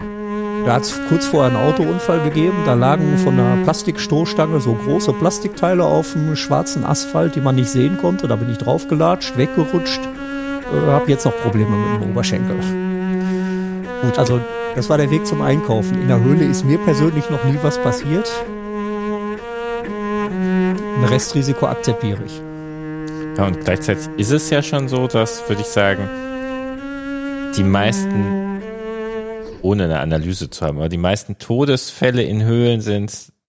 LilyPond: \new Staff \with { instrumentName = "cello" } { \time 4/4 \tempo 4 = 65 gis4 cis'8 c'8 ais8 gis8 fis4 | gis2 cis'2~ | cis'2 c'4 cis'8 b8 | ais8 gis8 fis2 b8 ais8 |
gis4 fis4 gis8 ais8 b8 ais8 | gis4 ais8 gis8 fis8 gis8 ais4 | dis2. ais4 | c'4 cis'4 g4 a4 | }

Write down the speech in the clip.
Da hat es kurz vorher einen Autounfall gegeben. Da lagen von einer Plastikstoßstange so große Plastikteile auf dem schwarzen Asphalt, die man nicht sehen konnte. Da bin ich draufgelatscht, weggerutscht, äh, habe jetzt noch Probleme mit dem Oberschenkel. Gut, Also das war der Weg zum Einkaufen. In der Höhle ist mir persönlich noch nie was passiert. Ein Restrisiko akzeptiere ich. Ja, und gleichzeitig ist es ja schon so, dass, würde ich sagen, die meisten, ohne eine Analyse zu haben, aber die meisten Todesfälle in Höhlen sind